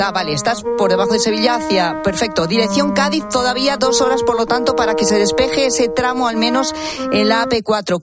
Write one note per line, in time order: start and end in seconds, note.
0.00 0.62 G#3
0.62 1.25 A#3
1.27 2.52 D#4
2.52 3.16 G3
3.17 3.80 G#3
3.82 4.45 A#3
4.46 6.31 D#3
6.31 6.94 D#4
6.96 7.56 C4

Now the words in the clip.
Ah, vale, estás por debajo de Sevilla hacia. Perfecto. Dirección Cádiz, todavía dos horas, por lo tanto, para que se despeje ese tramo al menos en la AP4.